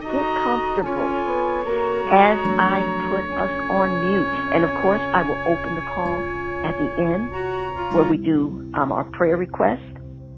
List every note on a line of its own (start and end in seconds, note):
0.00 0.81 D#4
0.00 0.82 F#4
0.00 0.81 D#5
0.00 0.82 A#5
0.81 1.22 C#4
0.81 1.64 F4
0.81 8.12 C#5
0.81 1.63 G#5
1.24 1.64 B3
1.64 2.04 A#3
1.64 3.25 F#4
1.64 3.26 A#5
2.04 2.44 G#3
2.45 3.26 F#3
3.25 7.32 C#4
3.25 7.30 F4
3.25 7.31 G#5
7.30 7.71 F#4
7.30 7.72 F#4
7.30 8.12 A#5
7.74 8.12 F4